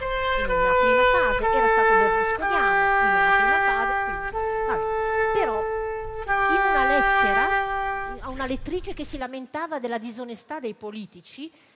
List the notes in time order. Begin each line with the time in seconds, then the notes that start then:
0.00 C5
0.48 B4
1.42 A4
2.40 G4
4.32 A4
6.26 G4